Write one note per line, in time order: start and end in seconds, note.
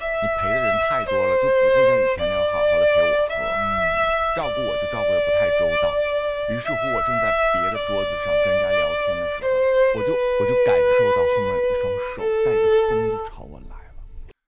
0.00 1.06 E5
1.06 2.17 C5
2.18 3.28 D5
3.28 4.39 E5
4.42 6.64 D5
6.64 7.74 E5
7.74 9.41 D5
9.41 9.96 C5
9.96 12.17 B4
12.17 13.28 A4